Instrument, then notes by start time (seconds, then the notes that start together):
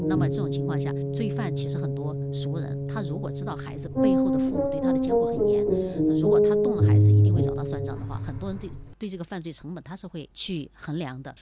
tuba
0.00 D#3
0.14 C#3
3.95 C4
4.54 C#4
4.81 C4
5.09 A#3
5.37 G#3
5.69 F#3
5.95 D#3
6.21 G#3
6.78 G#2
7.36 C#3